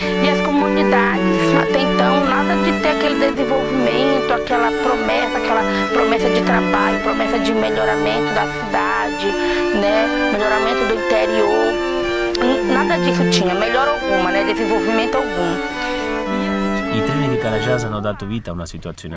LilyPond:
<<
  \new Staff \with { instrumentName = "violin" } { \time 4/4 \tempo 4 = 107 d''4 b'4 cis''4 d''4 | e''2 d''2 | fis''2 e''4 d''8 e''8~ | e''4. fis''2 a''8~ |
a''4. g''4 a''8 g''8 a''8~ | a''4. g''8 a''2 | g''2 a''4 fis''4~ | fis''4 e''2 fis''4 | }
  \new Staff \with { instrumentName = "violin" } { \time 4/4 a'4 g'4 a'2 | b'4 a'8 e'8 fis'2 | a'4 b'4. a'4 b'8~ | b'8 a'2.~ a'8~ |
a'8 d''2 e''4 c''8~ | c''8 d''4. c''8 ais'8 c''8 a'8 | d''4 c''8 ais'8 a'2 | b'2 a'2 | }
  \new Staff \with { instrumentName = "viola" } { \time 4/4 d'2 e'4 d'4~ | d'4 cis'4 a2 | d'2~ d'8 cis'8 d'4~ | d'8 cis'4 d'2~ d'8~ |
d'8 f'4 d'4 g'4 f'8~ | f'1~ | f'4 e'2 d'4~ | d'2 cis'4 a4 | }
  \new Staff \with { instrumentName = "cello" } { \time 4/4 fis4 g4 fis8 e8 fis4 | g4 a4 d2 | d'8 cis'8 b8 a8 g8 a8 fis4 | g8 a4 d2 d'8~ |
d'4. b4 c'4 f'8 | e'8 d'8 c'8 ais8 a8 g8 f4 | ais4 c'4 cis'4 d'8 cis'8 | b8 a8 g4 a4 d4 | }
>>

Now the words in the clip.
e as comunidades, até então, nada de ter aquele desenvolvimento, aquela promessa, aquela promessa de trabalho, promessa de melhoramento da cidade, né, melhoramento do interior, nada disso tinha, melhor alguma, né, desenvolvimento algum. I treni di Carajás hanno dato vita a una situazione